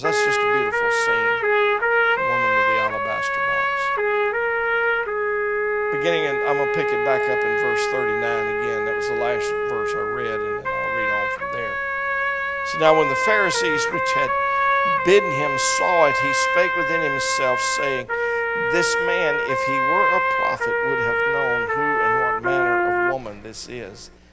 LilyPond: \new Staff \with { instrumentName = "trumpet" } { \time 4/4 \tempo 4 = 83 gis'4 ais'4 gis'8 ais'8 c''4 | cis''4. gis'8 ais'4 gis'4~ | gis'1~ | gis'2~ gis'8. c''4 cis''16~ |
cis''4.~ cis''16 c''4 ais'8 c''8 cis''16~ | cis''8. c''2.~ c''16~ | c''4 ais'2 c''4~ | c''8 ais'4. a'4 f'4 | }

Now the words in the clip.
that's just a beautiful scene the woman with the alabaster box beginning and I'm going to pick it back up in verse 39 again. That was the last verse I read, and then I'll read on from there. So now, when the Pharisees which had bidden him saw it, he spake within himself, saying, This man, if he were a prophet, would have known who and what manner of woman this is